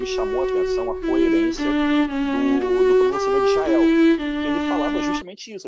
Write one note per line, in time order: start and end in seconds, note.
0.00 1.02 F#4
1.02 1.54 E4
1.58 2.08 D4
2.08 2.60 C#4
2.61 3.12 F#4
3.12 3.64 G4
3.66 4.18 E4
4.18 5.22 D4